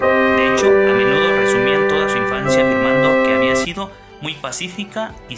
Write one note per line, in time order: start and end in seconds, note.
0.00 0.60 C4
0.00 3.65 G4
0.00 0.57 C5
0.00 0.61 D#5
0.57 2.44 G3
0.57 2.41 B4
0.57 2.44 D5
2.44 3.65 C4
2.44 3.65 C5
2.44 3.65 E5